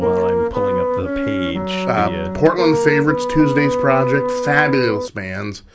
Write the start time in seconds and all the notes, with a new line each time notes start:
0.00 A#3
0.52 B3
1.02 C#4
1.53 F#3
2.56 A#3
3.05 B3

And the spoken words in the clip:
While I'm pulling up the page. Uh, The, uh, Portland Favorites Tuesdays Project, fabulous bands.